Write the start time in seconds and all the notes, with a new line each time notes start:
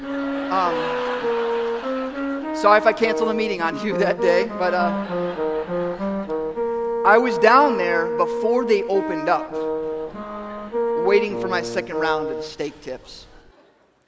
0.00 C#4
0.63 B3
1.20 A#3
1.81 C4
2.11 C#4
2.41 D#4
3.00 D#3
3.58 G#3
3.88 F3
4.16 A#3
4.48 G#3
4.76 G3
5.08 F3
5.35 D#3
5.67 F3
5.97 G3
6.26 D#3
6.54 A#3
8.92 D#4
9.49 D#3
10.13 G#3
10.70 A#3
11.27 A#2
11.90 D#3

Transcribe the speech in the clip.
Um, sorry if I canceled the meeting on you that day, but uh, I was down there before they opened up, waiting for my second round of the steak tips.